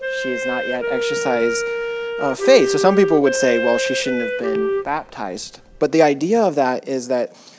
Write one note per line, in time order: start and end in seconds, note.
0.00 0.80 C5
0.80 2.36 A#4
2.38 3.21 G4
3.21 4.03 C5
4.03 4.42 B4
4.42 4.84 G4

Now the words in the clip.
She has not yet exercised uh, faith. So, some people would say, well, she shouldn't have been baptized. But the idea of that is that